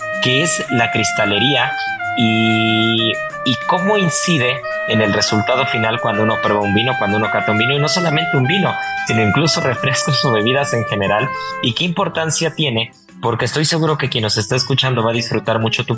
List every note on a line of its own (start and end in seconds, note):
0.00 0.66 D#5
0.67 1.33 F5
1.34 1.98 G5
1.98 2.97 F5
2.98 3.31 D#5
3.31 4.62 D5
4.62 5.27 D#5
5.27 5.93 F5
5.94 6.60 D5
6.63 7.23 G5
7.23 7.73 F5
7.77 8.08 E5
8.08 8.41 F5
8.43 9.07 G5
9.07 9.40 F5
9.43 9.74 E5
9.74 11.05 D5
11.05 11.71 C5